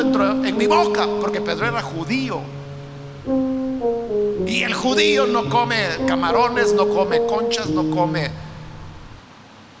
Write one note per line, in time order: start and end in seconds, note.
0.00 0.54 C4
0.54 1.61 G#3
1.61 3.25 C#3
3.26 3.80 C4
3.80 4.08 A#3
4.08 4.35 G#3
4.37 4.89 F#3
4.89 5.43 G#3
5.43 5.98 C#3
5.99 6.26 C4
6.29 6.54 A#3
6.54 7.08 G#3
7.09 7.64 A#3
7.64 8.19 D#3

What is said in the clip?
entró en mi boca, porque Pedro era judío. Y el judío no come camarones, no come conchas, no come,